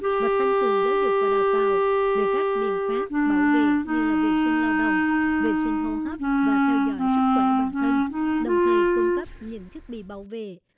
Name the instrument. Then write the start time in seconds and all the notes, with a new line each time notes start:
clarinet
0.00 G4
3.09 D4
3.84 D#4
6.19 C#4
6.95 C4
7.70 C#4
8.09 D#4
8.45 F4